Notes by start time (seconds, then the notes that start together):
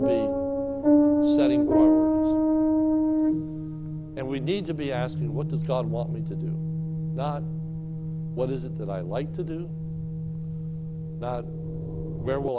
0.00 C#4
0.83 D4
1.70 D#4
3.30 D#3